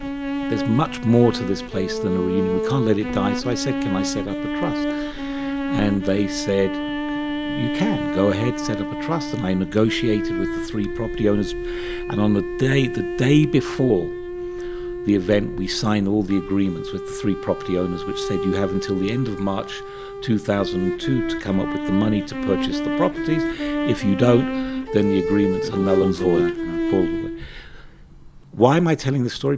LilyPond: \new Staff \with { instrumentName = "viola" } { \time 4/4 \tempo 4 = 70 cis'4 b4 a4. b8 | cis'4 d'4 cis'4 d'4~ | d'2.~ d'8 e'8~ | e'8 f'2.~ f'8~ |
f'2. g'4~ | g'1 | f'8 e'8 d'4 c'8 d'8 e'8 d'8 | c'4 a'4 g'8 f'8 e'4 | }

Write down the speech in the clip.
there's much more to this place than a reunion. We can't let it die. So I said, Can I set up a trust? And they said, You can go ahead, set up a trust. And I negotiated with the three property owners. And on the day, the day before the event, we signed all the agreements with the three property owners, which said you have until the end of March 2002 to come up with the money to purchase the properties. If you don't, then the agreements it are null and void. Away, yeah. Fall away. Why am I telling this story?